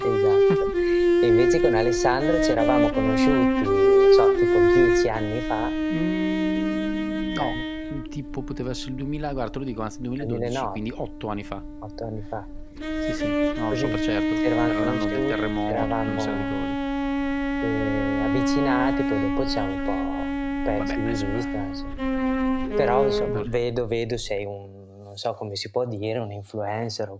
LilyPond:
\new Staff \with { instrumentName = "viola" } { \time 4/4 \tempo 4 = 82 g'4 f'2 dis'8 d'8 | c'4 g'4 f'4 dis'4~ | dis'2. d'4~ | d'1~ |
d'4. dis'8 d'8 dis'4.~ | dis'4. cis'2~ cis'8~ | cis'1~ | cis'2 c'4 gis4 | }